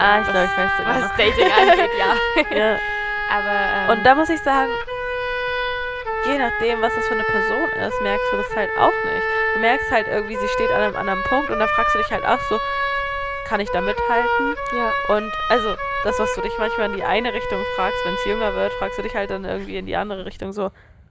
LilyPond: \new Staff \with { instrumentName = "oboe" } { \time 4/4 \tempo 4 = 99 g'2 c''4 ais'4 | gis'2.~ gis'8 ais'8 | b'2 a'8 gis'8 a'4~ | a'4 b'4 a'2~ |
a'4 b'4 cis''4 d''4 | cis''2~ cis''8 b'8 ais'4 | cis''4 dis''4 cis''8 b'8 ais'4 | b'1 | }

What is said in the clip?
Ah, ich glaube, ich weiß sogar Was noch. Dating angeht, ja. Ja. Aber ähm, Und da muss ich sagen, je nachdem, was das für eine Person ist, merkst du das halt auch nicht. Du merkst halt irgendwie, sie steht an einem anderen Punkt und dann fragst du dich halt auch so, kann ich da mithalten? ja, Und also, das, was du dich manchmal in die eine Richtung fragst, wenn es jünger wird, fragst du dich halt dann irgendwie in die andere Richtung so,